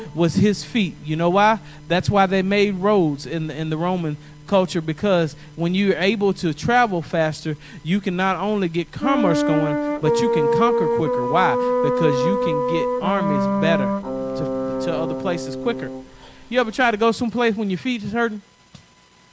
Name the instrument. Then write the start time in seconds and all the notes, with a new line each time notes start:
bassoon
0.00 D3
8.99 D4
10.03 A#3
11.02 B3
13.01 G3
14.02 C3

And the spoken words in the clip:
was his feet. You know why? That's why they made roads in the, in the Roman culture because when you're able to travel faster, you can not only get commerce going, but you can conquer quicker. Why? Because you can get armies better to, to other places quicker. You ever try to go someplace when your feet is hurting?